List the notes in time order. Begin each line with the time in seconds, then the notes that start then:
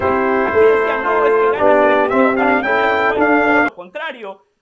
0.00 C4 E4 G4 C5
0.53 A3 A4
1.02 F4
1.57 B3 D4 G4 D5
2.09 C4 E5
2.36 D4 F5
2.62 C#4 E4 A4 G5
3.15 D4 F5